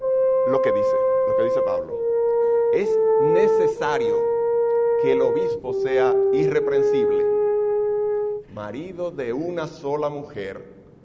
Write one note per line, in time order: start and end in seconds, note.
0.00 1.87 C5
1.88 2.82 A#4
2.82 3.75 A4
3.75 5.63 A#4
5.63 6.56 G4
6.56 8.43 G#4